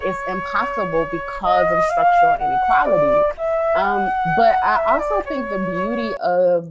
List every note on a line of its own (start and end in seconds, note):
0.00 1.42 C#5
1.43 1.89 D#5
1.89 2.37 F5
2.38 2.84 F#5
2.84 3.32 D5
3.37 3.82 E5
3.82 4.76 F#5
4.76 4.98 E5
4.98 5.22 D5
5.25 6.17 C#5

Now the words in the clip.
it's impossible because of structural inequality um, but I also think the beauty of